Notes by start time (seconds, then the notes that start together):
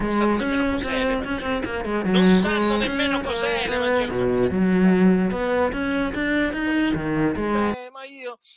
0.00 G#3
0.40 C#4
0.83 C4
1.24 C#4
1.42 C4
1.64 A#3
1.84 G#3
2.04 F#3
2.43 G#3
2.85 C#4
3.24 A#3
3.68 B3
4.10 B2
4.50 F#3
5.31 B3
5.72 C#4
6.14 D4
6.53 D#4
6.95 D#3
7.36 G#3